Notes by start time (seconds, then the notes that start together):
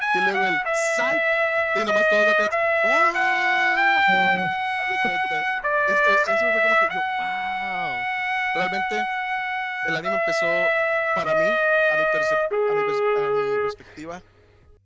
0.00 G#5
0.33 F#5
0.64 E5
1.87 D#5
2.51 E5
3.14 F#5
3.76 G5
4.37 F#5
5.62 D5
6.26 E5
6.89 F#5
10.03 E5
11.24 D#5
12.51 G#4